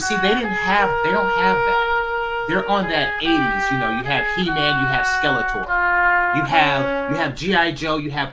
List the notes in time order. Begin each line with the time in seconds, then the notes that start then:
0.00 F#4
0.42 G#4
0.79 A#4
2.81 G#4
3.24 G4
4.04 G#4
4.46 F#4
5.67 F4
6.50 C#4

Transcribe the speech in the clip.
see, they didn't have, they don't have that. They're on that 80s, you know, you have He-Man, you have Skeletor, you have, you have G.I. Joe, you have